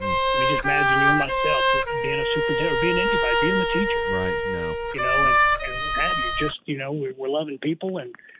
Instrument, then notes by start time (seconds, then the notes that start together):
oboe
0.00 C5
0.63 G4
1.28 C5
1.86 A#4
4.97 D5
5.58 D#5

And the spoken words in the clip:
Mm. I mean, just imagine you or myself being a superintendent or being anybody, being the teacher Right. No. you know, and and what have you. Just you know, we're, we're loving people, and